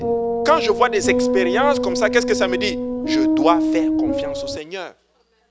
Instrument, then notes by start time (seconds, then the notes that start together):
tuba
0.00 A#3
1.03 B3
3.04 D#4
4.06 C#4